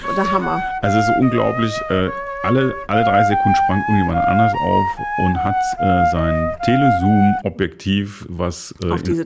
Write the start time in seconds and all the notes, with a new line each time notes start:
0.02 C#5
0.40 F#5
0.82 F5
1.21 D#5
2.05 C#5
2.90 F5
3.30 G5
3.69 G#5
4.12 F5
4.53 A#5
4.96 G#5
5.34 F#5
5.76 F5
6.14 D#5
6.58 F5
6.99 F#5